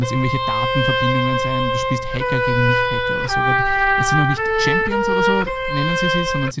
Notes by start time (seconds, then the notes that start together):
0.01 C5
2.19 B4
3.28 G4
4.36 A4
4.89 A#4
5.45 C5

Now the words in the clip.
das irgendwelche Datenverbindungen sein. Du spielst Hacker gegen Nicht-Hacker oder so. Weil die, es sind auch nicht Champions oder so, nennen sie sie, sondern sie